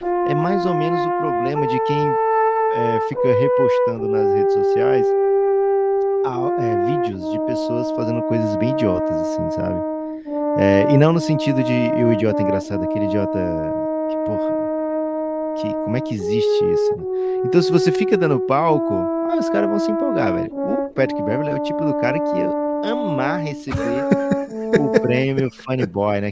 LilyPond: \new Staff \with { instrumentName = "horn" } { \time 4/4 \tempo 4 = 76 f'2 a'2 | b'4 g'2. | f'4 dis'2.~ | dis'4 d'4 dis'4. d'8 |
dis'1~ | dis'8 gis'4 fis'2 e'8~ | e'2 cis'8 d'4.~ | d'2 cis'4 a4 | }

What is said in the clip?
é mais ou menos o problema de quem é, fica repostando nas redes sociais a, é, vídeos de pessoas fazendo coisas bem idiotas, assim, sabe? É, e não no sentido de o idiota engraçado, aquele idiota que, porra, que, como é que existe isso, né? Então, se você fica dando palco, ah, os caras vão se empolgar, velho. O Patrick Beverly é o tipo do cara que ia amar receber o prêmio Funny Boy, né?